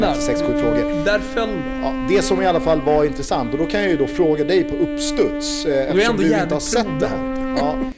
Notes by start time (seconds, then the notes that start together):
0.00 D4
1.09 C4
3.29 D4
6.83 C4